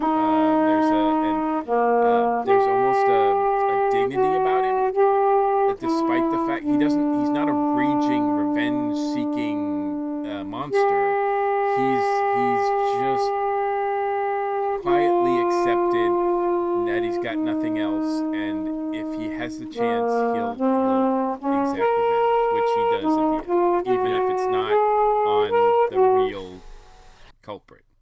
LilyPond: \new Staff \with { instrumentName = "saxophone" } { \time 4/4 \tempo 4 = 73 dis'2 ais4 g'4~ | g'4 fis'4 g'4 e'4 | d'1~ | d'4 g'2.~ |
g'2 f'2~ | f'4 dis'2. | ais4 c'4 cis'8 ais'4. | dis'8 f'8 fis'4 gis'4 ais'8 fis'8 | }